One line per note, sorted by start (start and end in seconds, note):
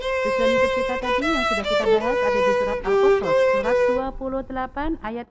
0.00 1.01 C5
1.02 1.21 B4
1.21 1.62 E5
1.64 1.84 D5
1.84 2.00 A4
2.00 2.81 B4
2.84 3.23 G4
3.23 3.63 C5
3.63 4.04 B4